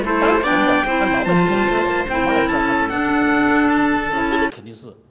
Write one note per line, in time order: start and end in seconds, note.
0.00 0.41 A3
0.00 0.42 E4
0.00 0.42 A4
0.00 0.45 C5
0.41 0.82 B3
0.41 0.83 D4
0.41 0.83 D5
0.41 1.24 G5
0.85 1.25 C4
0.85 1.24 E4
0.85 2.29 C5
1.24 1.46 F3
1.24 2.06 F4
1.24 2.06 A5
1.47 1.68 G3
1.68 1.85 A3
1.85 2.05 A#3
2.09 2.49 C4
2.09 2.90 E4
2.09 2.48 G5
2.29 2.49 A#4
2.48 2.89 C#4
2.48 4.50 A4
2.48 2.89 A5
2.89 4.11 D4
2.89 4.12 D4
2.89 3.69 F#5
3.69 4.50 A5
4.11 4.50 C#4
4.11 4.50 E4